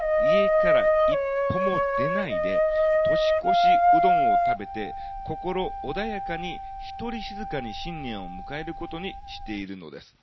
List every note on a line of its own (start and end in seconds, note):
0.00 1.11 D#5
1.11 2.24 C#5
2.28 3.41 D#5
3.41 4.54 F5
4.54 9.62 G5